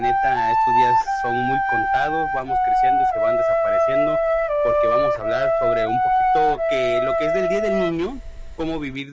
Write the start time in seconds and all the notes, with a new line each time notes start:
0.00 G5
0.34 A5
1.05 G5
2.45 F#5
3.11 E5
4.48 D5
5.19 E5
5.86 F#5
6.56 E5